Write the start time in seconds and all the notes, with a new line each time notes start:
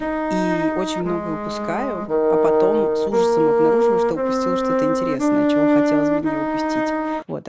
0.00 D#4
1.04 G#3
2.07 D#3
3.10 A#3
4.15 C4
5.18 D4
6.24 D#4